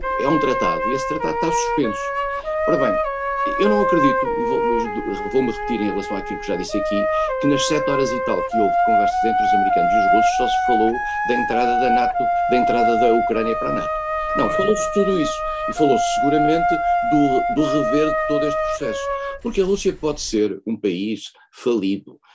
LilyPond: \new Staff \with { instrumentName = "flute" } { \time 4/4 \tempo 4 = 99 c''2 ais'4 cis''4 | dis''4 cis''4 c''4 ais'4 | gis'2. dis''4 | c''2 f''4 fis''4 |
f''4 fis''4 gis''4 fis''4 | f''2 dis''2~ | dis''2 f''2~ | f''4 dis''2 cis''4 | }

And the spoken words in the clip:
é, um tratado, e esse tratado está suspenso. Ora bem, eu não acredito, e vou-me vou repetir em relação àquilo que já disse aqui, que nas sete horas e tal que houve de conversas entre os americanos e os russos só se falou da entrada da NATO, da entrada da Ucrânia para a NATO. Não, falou-se tudo isso. E falou-se seguramente do, do rever de todo este processo. Porque a Rússia pode ser um país falido.